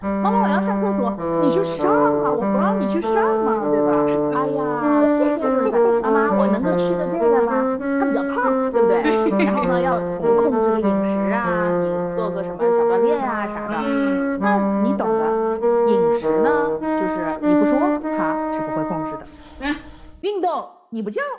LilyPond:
\new Staff \with { instrumentName = "bassoon" } { \time 4/4 \tempo 4 = 100 g2 e4 d4 | g4 a4 d2 | d'4 c'8 ais8 a8 g8 f4 | ais8 c'8 cis'4 c'8 ais8 a8 g8 |
f4 ais8 a8 g4 f4~ | f4 ais4 gis4 cis'4 | g4 a4 ais4 dis4 | dis'4 d'4 dis'2 | }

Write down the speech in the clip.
妈妈，我要上厕所，你去上啊，我不让你去上嘛，对吧？哎呀，天天就是在，妈妈，我能够吃个这个吗？他比较胖，对不对？然后呢，要控制个饮食啊，你做个什么小锻炼啊啥的。嗯，那你懂的，饮食呢，就是你不说他是不会控制的。嗯，运动你不叫